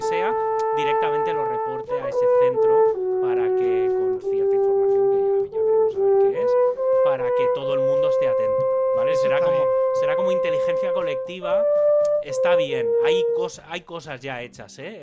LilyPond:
\new Staff \with { instrumentName = "horn" } { \time 4/4 \tempo 4 = 142 a'1~ | a'8 b'16 cis''16 b'4 a'4 fis'4~ | fis'2 g'2~ | g'4 a'4 g'4 b'4 |
c''4 b'4 c''2~ | c''1~ | c''2. d''4~ | d''4 c''4 ais'2 | }